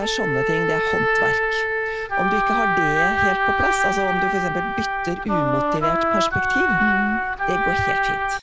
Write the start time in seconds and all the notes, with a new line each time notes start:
0.00 A4
2.09 G4
5.28 D4
5.79 E4
6.31 F#4
7.38 G4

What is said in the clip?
er sånne ting. Det er håndverk. Om du ikke har det helt på plass, altså om du eksempel bytter umotivert perspektiv, mm. det går helt fint.